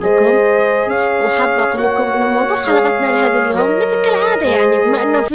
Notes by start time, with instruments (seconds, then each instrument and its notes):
0.00 tuba G#3, trombone G#4, horn C5, trumpet D#5
0.86 tuba C#4, horn C#5, trumpet F5
1.76 tuba A#3, trombone F#4, trumpet F#5
2.64 tuba G#3, trombone G#4, trumpet F5
3.51 tuba F#3, trombone A#4, trumpet D#5
4.43 tuba G#3, trombone G#4, horn C5
4.85 horn A#4